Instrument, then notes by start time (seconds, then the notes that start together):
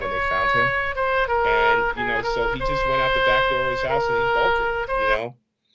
oboe
0.00 C#5
0.95 C5
1.27 A#4
1.96 G#4
2.22 A#4
2.59 C5
3.89 A#4
4.87 C5